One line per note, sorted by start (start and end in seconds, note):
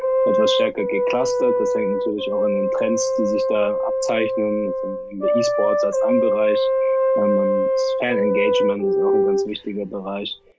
0.00 0.71 C5
0.75 2.17 B4
2.17 5.20 C5
5.20 5.92 D5
5.92 8.06 C5
8.07 8.78 B4
8.78 9.49 G4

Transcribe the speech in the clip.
etwas stärker geclustert. Das hängt natürlich auch an den Trends, die sich da abzeichnen. Also nehmen wir E-Sports als ein Bereich. Ähm, das Fan-Engagement ist auch ein ganz wichtiger Bereich.